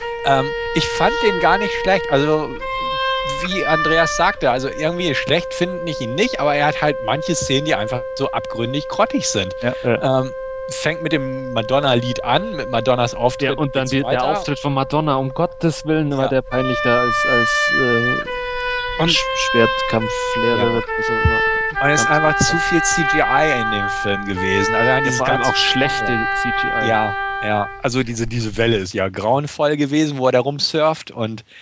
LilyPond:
\new Staff \with { instrumentName = "oboe" } { \time 4/4 \tempo 4 = 69 ais'2. c''4 | d''4 c''2.~ | c''1~ | c''1~ |
c''2. d''4~ | d''4 b'4 c''4 b'4 | a'4 g'2. | a'4 g'2. | }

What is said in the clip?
ähm, ich fand den gar nicht schlecht. Also wie Andreas sagte, also irgendwie schlecht finde ich ihn nicht, aber er hat halt manche Szenen, die einfach so abgründig grottig sind. Ja, ja. Ähm, fängt mit dem Madonna-Lied an, mit Madonnas Auftritt. Ja, und dann die, der Auftritt von Madonna, um Gottes Willen, ja. war der peinlich da als, als äh, und, Schwertkampflehrer ja. oder auch immer. Und es ist einfach zu viel CGI in dem Film gewesen. Allein ja, vor allem auch schlechte CGI. Ja, ja, also diese, diese Welle ist ja grauenvoll gewesen, wo er da rumsurft und